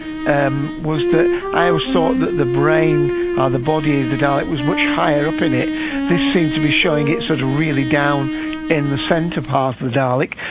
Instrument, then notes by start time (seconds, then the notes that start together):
viola
0.00 D#4
0.95 F4
1.41 G4
1.84 C4
2.26 F4
3.63 D#4
4.57 D4
5.00 D#4
5.89 C#4
6.34 D#4
6.82 A#3
7.27 D#4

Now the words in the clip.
um, was that I always thought that the brain or the body of the Dalek was much higher up in it. This seemed to be showing it sort of really down in the centre part of the Dalek,